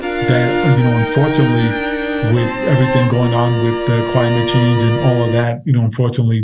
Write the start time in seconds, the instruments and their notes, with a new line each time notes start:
0.00 cello D4, viola F4, violin A#4 F5
0.77 viola D#4, cello D#4, violin G5
1.57 cello D4
2.33 cello C4, violin C5 A5
3.11 cello A#3, viola F4, violin D5 A#5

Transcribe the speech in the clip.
that you know, unfortunately, with everything going on with the climate change and all of that, you know, unfortunately,